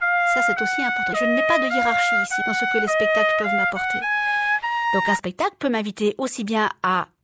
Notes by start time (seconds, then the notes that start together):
0.00 F5
0.56 F#5
1.13 D#5
1.69 F5
2.29 F#5
2.87 D#5
3.44 F5
3.75 F#5
4.01 G#5
4.62 A#5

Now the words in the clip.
Ça, c'est aussi important. Je ne mets pas de hiérarchie ici dans ce que les spectacles peuvent m'apporter. Donc un spectacle peut m'inviter aussi bien à